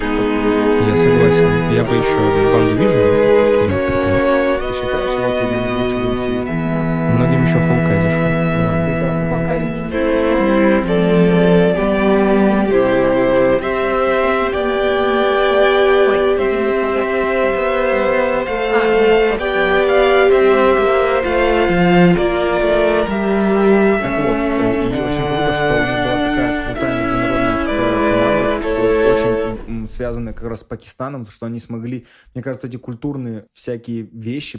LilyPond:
<<
  \new Staff \with { instrumentName = "violin" } { \time 4/4 \tempo 4 = 65 gis'2 ais'4 b'4 | cis''4 dis''2 e''4~ | e''2~ e''8. c''4 d''16~ | d''4.~ d''16 c''4 e''4 g''16~ |
g''4.~ g''16 e''2~ e''16 | f''4 g''8 f''8 e''4 f''4 | d''4 e''2 fis''4~ | fis''4 e''4 d''4 cis''4 | }
  \new Staff \with { instrumentName = "violin" } { \time 4/4 dis'4 gis'4 g'4 gis'4 | fis'2. gis'4~ | gis'2~ gis'8. e'4 a'16~ | a'8. g'2 c''4 d''16~ |
d''4.~ d''16 c''2~ c''16~ | c''4 d''4 c''2 | ais'2 a'2~ | a'2 b'4 a'4 | }
  \new Staff \with { instrumentName = "viola" } { \time 4/4 b2 dis'2 | cis'4 b2.~ | b2~ b8. c'4~ c'16~ | c'8. b4 e'4 g'4~ g'16~ |
g'1 | a'4 g'2 f'4~ | f'4 g'4 cis'4 d'4~ | d'4 e'2. | }
  \new Staff \with { instrumentName = "cello" } { \time 4/4 gis4 e4 dis4 gis4 | ais4 b4 b,4 e4~ | e2~ e8. a8 g8 f16~ | f8. g4 c4 c'4 b16~ |
b4.~ b16 c'4~ c'16 b4 | a4 b4 c'8 ais8 a8 f8 | ais8 a8 g4 a4 d4 | d'4 cis'4 gis4 a4 | }
>>